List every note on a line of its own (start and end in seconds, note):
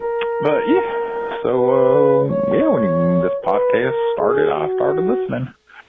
0.00 1.49 A#4
1.52 2.28 B4
2.28 3.42 C#5
3.43 3.80 B4
3.80 4.17 A#4
4.17 4.54 G#4
4.54 5.30 F#4